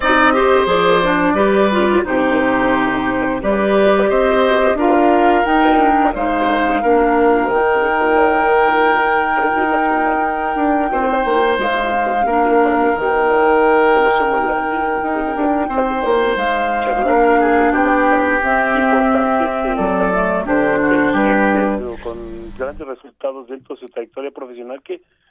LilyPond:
<<
  \new Staff \with { instrumentName = "flute" } { \time 4/4 \tempo 4 = 88 dis''4 d''2 c''4~ | c''4 d''4 dis''4 f''4 | g''4 f''2 g''4~ | g''1~ |
g''4 f''2 g''4~ | g''1 | f''2 g''4 e''4~ | e''4 d''4 c''4 b'4 | }
  \new Staff \with { instrumentName = "oboe" } { \time 4/4 d''8 c''4. b'4 g'4~ | g'4 b'4 c''4 ais'4~ | ais'4 c''4 ais'2~ | ais'1 |
c''2 ais'2~ | ais'2. c''4~ | c''4 ais'8 gis'8 g'2~ | g'4 a'4 g'8 fis'8 g'4 | }
  \new Staff \with { instrumentName = "clarinet" } { \time 4/4 dis'8 g'8 gis'8 d'8 g'8 f'8 dis'4~ | dis'4 g'2 f'4 | dis'8 d'8 dis'4 d'4 dis'4~ | dis'1~ |
dis'2 d'4 dis'4~ | dis'1~ | dis'4 d'2 c'4~ | c'4. a8 d'2 | }
  \new Staff \with { instrumentName = "bassoon" } { \time 4/4 c'4 f4 g4 c4~ | c4 g4 c'4 d'4 | dis'4 gis4 ais4 dis4~ | dis2 dis'4. d'8 |
c'8 ais8 gis4 ais4 dis4~ | dis2 dis'8 d'8 c'8 ais8 | gis4 ais4 b4 c'4~ | c'4 fis4 d4 g4 | }
>>